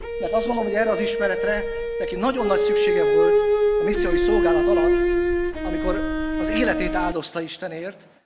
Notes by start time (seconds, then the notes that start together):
0.02 A#4
2.37 G#4
3.94 F4
5.54 D#4